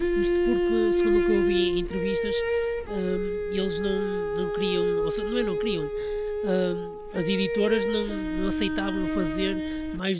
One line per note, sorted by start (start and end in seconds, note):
0.00 1.89 F4
1.90 2.85 A#4
2.86 7.14 G#4
7.14 8.08 A#4
8.08 9.99 D#4